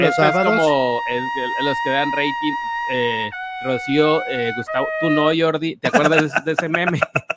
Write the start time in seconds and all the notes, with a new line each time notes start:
0.00 F5
0.66 A#5
3.31 F#5
4.67 D#5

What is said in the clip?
los sábados. Es como los que dan rating, eh, Rocío, eh, Gustavo, tú no, Jordi, ¿te acuerdas de, ese meme?